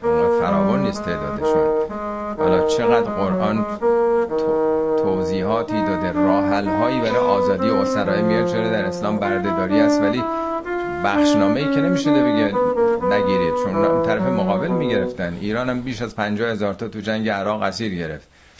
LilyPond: \new Staff \with { instrumentName = "bassoon" } { \time 4/4 \tempo 4 = 127 ais4 g4 gis4 dis4 | gis4 dis4 ais8 gis8 fis8 gis8 | ais4 dis2. | dis'4 d'4 dis'4 b4 |
c'4 f2~ f8 f'8 | e'8 d'4 e'4 f'4 d'8~ | d'8 cis'4 d'4 b8 ais8 b8~ | b4 e4 fis4 b,4 | }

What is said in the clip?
اونقدر فراوان نیست تعدادشون. حالا چقدر قرآن توضیحاتی داده راحل هایی برای آزادی اسرائیل میاد چرا در اسلام بردهداری است؟ ولی بخشنامه ای که نمی‌شده بگه نگیرید. چون طرف مقابل می‌گرفتن. ایران هم بیش از پنجاه هزار تا تو جنگ عراق اسیر گرفت.